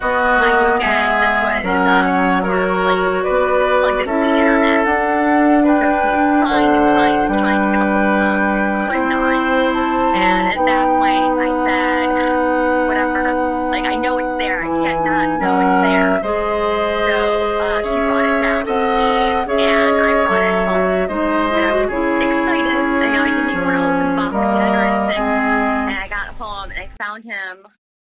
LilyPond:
<<
  \new Staff \with { instrumentName = "flute" } { \time 4/4 \tempo 4 = 74 dis''4 e''4 fis''4 cis''4 | d''4 e''4 fis''4 g''4 | fis''4 g''2. | a''4 g''4 fis''2~ |
fis''2 gis''4 fis''8 e''8 | dis''2 e''4 fis''4 | e''8 dis''8 e''4 dis''4 cis''4~ | cis''2 dis''2 | }
  \new Staff \with { instrumentName = "oboe" } { \time 4/4 fis'4 gis'4 ais'8 cis''8 ais'4 | b'4 a'2 b'4 | c''4 b'2 c''4~ | c''4 b'2.~ |
b'2. ais'4 | c''2 cis''4 dis''4 | cis''2 c''4 gis'4~ | gis'2 ais'4 gis'4 | }
  \new Staff \with { instrumentName = "clarinet" } { \time 4/4 b2 cis'4 fis'4~ | fis'4 e'4 d'2~ | d'2. e'4~ | e'4 dis'2.~ |
dis'2 e'8 dis'8 cis'4 | gis'2. a'4 | gis'4 a'8 fis'8 dis'8 e'16 fis'16 e'4~ | e'8 dis'8 cis'4 ais4 c'4 | }
  \new Staff \with { instrumentName = "bassoon" } { \time 4/4 b8 ais8 gis4 fis2 | b4 cis'4 d'2 | d4 g2 c'4~ | c'8 fis8 b2.~ |
b2 e4 fis4 | gis2 cis'4 c'4 | cis'4 fis4 gis4 cis4 | cis'4 f4 g4 gis4 | }
>>